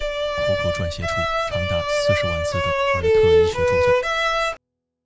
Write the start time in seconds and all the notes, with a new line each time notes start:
0.00 D5
1.02 E5
1.51 D5
2.51 C#5
3.01 A4
3.54 B4
4.02 E5